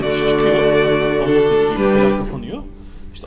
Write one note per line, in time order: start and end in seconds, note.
0.00 1.74 D3
0.00 1.26 A3
0.00 1.74 F#4
0.00 1.25 D5
1.25 2.25 D4
1.25 1.74 A4
1.76 2.25 G3
1.76 2.26 G4
1.76 2.26 B4